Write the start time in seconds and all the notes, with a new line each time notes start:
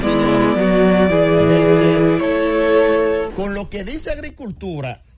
0.00 G#3 B3 E4 D5
0.55 F#3 F#4
1.09 E3 E4 G#4
2.18 A3 A4 C#5